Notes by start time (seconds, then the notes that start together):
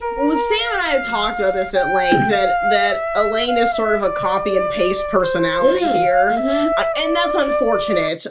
0.00 A#4
0.57 F5
1.73 G5
2.30 F5
2.88 E5
3.47 F5
3.72 E5
4.02 D5
5.21 C5
5.79 F5
6.36 E5
6.93 D5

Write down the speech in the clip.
Well, Sam and I have talked about this at length that that Elain is sort of a copy and paste personality Mm. here, Uh, and that's unfortunate.